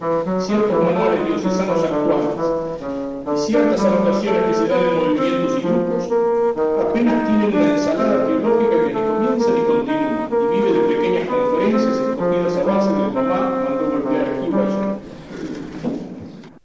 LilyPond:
\new Staff \with { instrumentName = "bassoon" } { \time 4/4 \tempo 4 = 128 e8 fis8 gis8 e8 a8 gis8 fis8 e8 | d4 e4 cis4 d8 d'8 | g4 a4 b4 c'4 | f4 ais4 dis4 dis'4 |
d'4 c'4 ais4 a4 | ais4 dis'4 ais2 | b4 c'4 f4 g4 | c'2 c4 g4 | }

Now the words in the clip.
Ciertos manuales diocesanos actuales y ciertas anotaciones que se dan en movimientos y grupos apenas tienen una ensalada teológica que ni comienza ni continúa y vive de pequeñas conferencias escogidas a base del mamá mandó golpear aquí o allá.